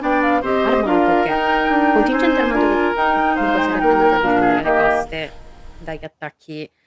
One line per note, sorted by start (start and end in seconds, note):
0.00 0.42 B3
0.00 0.42 D4
0.00 0.41 D5
0.00 0.22 G5
0.22 0.43 F5
0.41 0.84 C4
0.41 0.85 G4
0.41 0.83 C5
0.41 0.86 D#5
0.84 1.26 D4
0.84 1.27 F4
0.84 2.12 A#4
0.84 1.27 F5
1.27 1.69 D#4
1.27 2.53 D#4
1.27 2.10 G5
1.69 2.10 D4
2.10 2.50 C4
2.10 2.54 C5
2.10 2.94 G#5
2.50 2.92 D4
2.50 2.95 F4
2.50 3.35 A#4
2.96 3.37 D#4
2.96 4.22 D#4
2.96 3.36 G5
3.35 3.81 G#3
3.35 3.77 C5
3.35 3.57 F5
3.57 3.67 G5
3.70 3.79 G#5
3.79 4.20 A#3
3.79 4.40 A#4
3.79 4.21 G5
4.20 4.62 A#2
4.20 4.63 D4
4.20 4.62 F5
4.40 4.61 G#4
4.62 5.05 D#3
4.62 5.05 A#3
4.62 5.05 G4
4.62 5.04 D#5